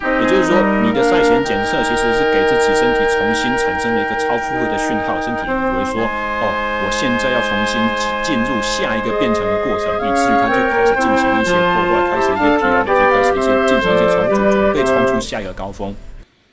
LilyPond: <<
  \new Staff \with { instrumentName = "flute" } { \time 4/4 \tempo 4 = 126 dis''2 f''4 g''4~ | g''1~ | g''1~ | g''8 gis''2.~ gis''8~ |
gis''2. dis''4~ | dis''4 f''4 g''2 | a''2. g''8 f''8 | e''4 d''2 e''4 | }
  \new Staff \with { instrumentName = "oboe" } { \time 4/4 g'8 gis'8 ais'2.~ | ais'1~ | ais'2.~ ais'8 c''8~ | c''1~ |
c''1~ | c''4 cis''2 c''4~ | c''2 f''8 f'8 d''4 | c''2 b'4 c''4 | }
  \new Staff \with { instrumentName = "clarinet" } { \time 4/4 dis'2 d'4 dis'4~ | dis'1~ | dis'1~ | dis'1~ |
dis'2. gis'4~ | gis'2 ais'4 e'4 | f'4. g'8 a'4 g'4~ | g'4 a'4 g'2 | }
  \new Staff \with { instrumentName = "bassoon" } { \time 4/4 c'4 g4 ais4 dis4~ | dis1~ | dis4. dis'2 c'8~ | c'8 gis2.~ gis8~ |
gis1~ | gis4 cis'4 c'8 ais8 c'4 | f4 f'8 e'8 d'8 c'8 b4 | c'4 f4 g4 c4 | }
>>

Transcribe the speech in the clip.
也就是说，你的赛前检测其实是给自己身体重新产生了一个超负荷的讯号，身体以为说，哦，我现在要重新进入下一个变强的过程，以至于它就开始进行一些破坏，开始一些疲劳累积，开始一些进行一些重组，准备冲出下一个高峰。